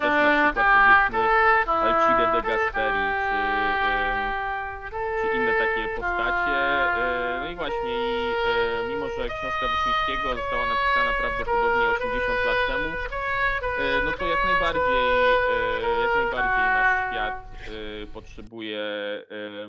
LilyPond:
\new Staff \with { instrumentName = "oboe" } { \time 4/4 \tempo 4 = 110 d'4 g'4 a'4 e'4~ | e'8 a'8 g'2.~ | g'4 a'2 f'4~ | f'2 ais'2~ |
ais'4 dis''2 cis''4~ | cis''4 ais'4 b'2 | cis''4 b'4 cis''4 b'4~ | b'4 ais'4 fis'2 | }